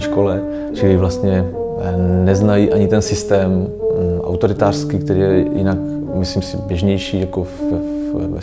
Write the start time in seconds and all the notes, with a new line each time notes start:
0.00 D4
0.76 B3
1.53 A#3
2.28 B3
2.65 A3
3.03 G#3
3.78 A3
4.55 D3
5.28 D4
6.06 C#4
7.58 D4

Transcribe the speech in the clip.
škole, čili vlastně eh, neznají ani ten systém mm, autoritářský, který je jinak, myslím si, běžnější jako v, ve